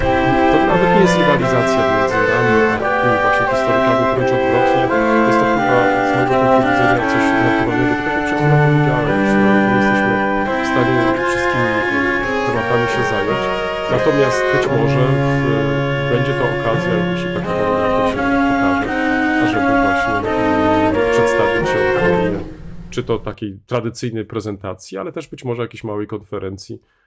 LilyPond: <<
  \new Staff \with { instrumentName = "clarinet" } { \time 4/4 \tempo 4 = 86 c''4. d''8 e''4 fis''4 | g''4 e''4 c''4 f''4~ | f''4 e''8 f''8 g''4 fis''4~ | fis''4 g''2. |
gis''2 g''4 dis''4~ | dis''4 cis''2.~ | cis''4 dis''4 f''4 fis''4 | f''4 dis''4 cis''4 c''4 | }
  \new Staff \with { instrumentName = "flute" } { \time 4/4 g'4 a'8 b'8 c''2 | d''4 c''4 g'4 c''4 | g'2 a'2~ | a'4 b'2 c''4~ |
c''4 cis''2. | c''4 gis'2.~ | gis'1~ | gis'4 a'4 ais'4. a'8 | }
  \new Staff \with { instrumentName = "cello" } { \time 4/4 e'4 f'4 g'4 a'4 | g'2 e'2 | d'4 c'8 d'8 e'4 d'4~ | d'2. e'4 |
f'4. gis'8 ais'2 | gis'8 fis'8 f'2.~ | f'4 c'4 cis'4 dis'4 | cis'4 dis'4 f'4 fis'8 f'16 dis'16 | }
  \new Staff \with { instrumentName = "double bass" } { \time 4/4 c'4 f4 c'4 b8 a8 | b4 c'4. b8 a4 | b4 c'4 cis'4 d'4 | d4 g2 c'4 |
f'8 dis'8 cis'8 c'8 ais8 gis8 fis4 | gis4 cis2. | f4 gis4 cis'4 c'4 | cis'4 c'4 ais4 dis8 f8 | }
>>